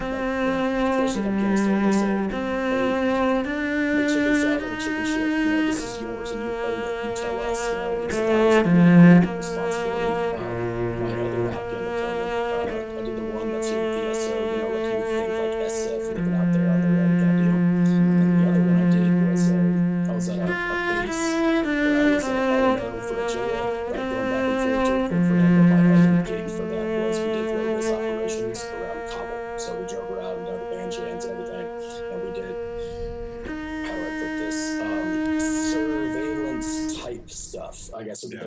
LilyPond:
\new Staff \with { instrumentName = "cello" } { \time 4/4 \tempo 4 = 52 c'4 g4 c'4 d'4 | dis'4 ais2 a8 f8 | ais4 ais,4 ais4 a4~ | a2 f2~ |
f4.~ f16 f'8 e'8 d'8 c'8 ais16~ | ais8. c'4 f4 a4~ a16~ | a8. ais2.~ ais16~ | ais4 dis'2. | }